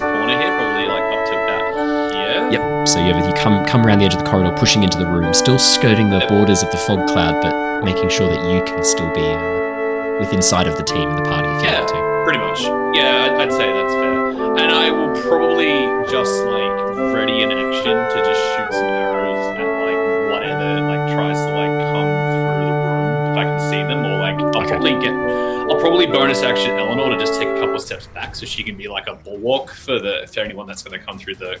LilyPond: <<
  \new Staff \with { instrumentName = "trumpet" } { \time 4/4 \tempo 4 = 69 d''4 e''4 fis''2~ | fis''2 g''2 | fis''4 e''2.~ | e''8 d''4 c''4 d''4 e''8~ |
e''8 d''2. e''8~ | e''8 fis''4 g''8 e''4. fis''8~ | fis''1 | d''2 e''2 | }
  \new Staff \with { instrumentName = "horn" } { \time 4/4 a'1~ | a'2 b'4 a'4~ | a'1~ | a'2~ a'8 g'4.~ |
g'8 fis'4 g'4 b'4 c''8~ | c''4. b'4 a'4.~ | a'1 | fis'2 b'4 a'8 g'8 | }
  \new Staff \with { instrumentName = "trombone" } { \time 4/4 fis'4 e'4 d'2~ | d'2. e'4 | d'4 cis'2.~ | cis'8 f'4 e'4 d'4 c'8~ |
c'8 a4 b8 d'8 g'4.~ | g'8 a'4 d'4 cis'4 d'8~ | d'1~ | d'2. cis'4 | }
  \new Staff \with { instrumentName = "tuba" } { \time 4/4 d'4 cis'4 d'4 d4~ | d4 cis'4 b4 cis'4 | d'4 a2.~ | a8 d4 a4 b4 c'8~ |
c'4. b4 g4 c'8~ | c'8 a4 g4 a4 d8~ | d1 | d'8 c'8 b8 a8 g4 a4 | }
>>